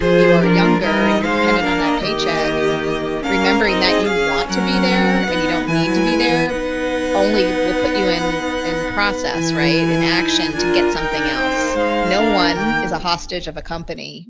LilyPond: <<
  \new Staff \with { instrumentName = "violin" } { \time 4/4 \tempo 4 = 148 c''4 ais'4 dis''4 f''4~ | f''8 dis''2.~ dis''8 | f''4 dis''4 f''4 fis''4~ | fis''2 gis''2 |
fis''1~ | fis''2. gis''4~ | gis''2. g''4~ | g''4 f''2 g''4 | }
  \new Staff \with { instrumentName = "violin" } { \time 4/4 gis'4 g'16 f'8. ais'4 c''4 | ais'4 g'2. | ais'4. gis'4. ais'4~ | ais'4 b'2.~ |
b'1~ | b'1~ | b'2 ais'2 | c''2 ais'2 | }
  \new Staff \with { instrumentName = "viola" } { \time 4/4 f'4 d'4 dis'2 | d'4 ais2. | cis'4 dis'4 cis'2~ | cis'4 dis'4 e'2 |
dis'1~ | dis'2. e'4~ | e'2 f'4 dis'4~ | dis'2 d'4 ais4 | }
  \new Staff \with { instrumentName = "cello" } { \time 4/4 f2 g4 gis4 | ais4 dis2. | ais4 c'4 cis'4 fis4~ | fis4 b4 e8 fis8 gis8 e8 |
b1~ | b2. e4~ | e4 dis'4 d'4 dis'8 d'8 | c'8 ais8 gis4 ais4 dis4 | }
>>